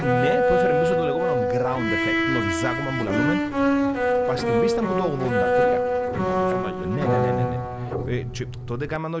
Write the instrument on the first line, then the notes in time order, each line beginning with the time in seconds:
double bass
0.00 B3
1.75 E4
3.09 D4
3.51 C#4
3.94 B3
4.39 A#3
4.82 F#3
5.27 B3
6.15 F#3
7.04 B2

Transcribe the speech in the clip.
Ναι, που έφερε πίσω το λεγόμενο ground effect, το βυζάκωμα που λαλούμε. Πας στην πίστα μου το 83. Α, τόσο παγιά. Ναι, ναι, ναι, ναι. ναι. Ε, και τότε κάναμε